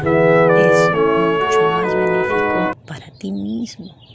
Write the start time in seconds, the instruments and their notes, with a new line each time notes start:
0.00 tuba E3, trombone B3, horn G#4, trumpet E5
0.48 trumpet D5
0.92 tuba A3, trombone C#4, horn E4, trumpet C#5
1.39 trombone F#4, horn A4
1.82 trombone D#4, horn F#4, trumpet B4
2.27 tuba G#3, horn D#4, trombone F#4
2.53 tuba F#3